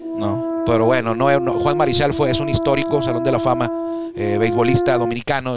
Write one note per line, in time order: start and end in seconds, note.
0.00 1.03 E4
1.05 2.07 F4
2.07 4.13 E4
4.13 5.16 F4